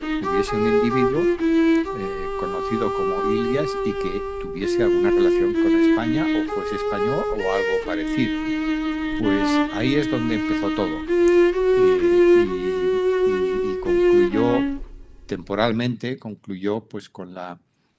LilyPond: \new Staff \with { instrumentName = "viola" } { \time 4/4 \tempo 4 = 130 dis'8 g'8 gis'4 g'8 f'8 e'4 | g'1~ | g'2 f'2 | e'4 dis'4 gis'2 |
ais'4 dis'2. | d'4 dis'2. | f'4 fis'4 f'4 fis'4~ | fis'2 f'4 cis'4 | }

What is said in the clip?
hubiese un individuo eh, conocido como Ilias y que tuviese alguna relación con España o fuese español o algo parecido. Pues ahí es donde empezó todo. Eh, y, concluyó temporalmente, concluyó pues con la,